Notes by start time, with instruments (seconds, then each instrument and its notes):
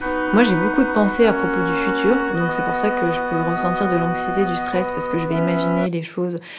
0.00 bassoon B3, clarinet D#4, oboe F#4, flute B4
1.17 bassoon A#3, clarinet C#4, flute C#5
2.33 clarinet B3, bassoon B3, flute D#5
3.54 bassoon B2
4.70 bassoon B3
5.29 clarinet C#4, flute E5